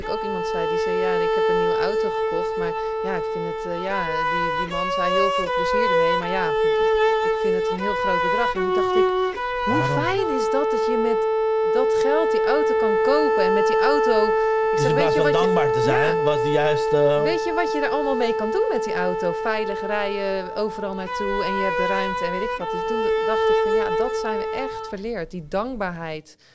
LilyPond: \new Staff \with { instrumentName = "violin" } { \time 4/4 \tempo 4 = 77 a'1~ | a'4 b'4 cis''4 b'4 | a'2 b'4 fis'4 | b'4 a'2.~ |
a'1~ | a'1~ | a'2. b'4~ | b'4 a'2. | }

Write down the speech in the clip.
ik ook iemand zei, die zei, ja, ik heb een nieuwe auto gekocht, maar ja, ik vind het, uh, ja, die, die man zei heel veel plezier ermee, maar ja, ik vind het een heel groot bedrag. En toen dacht ik, hoe fijn is dat dat je met dat geld die auto kan kopen. En met die auto... Ik Dus zeg, weet je wat dankbaar je, te zijn, Ja, was die juist... eh, Weet je wat je er allemaal mee kan doen met die auto? Veilig rijden, overal naartoe en je hebt de ruimte en weet ik wat. Dus toen dacht ik van ja, dat zijn we echt verleerd. Die dankbaarheid.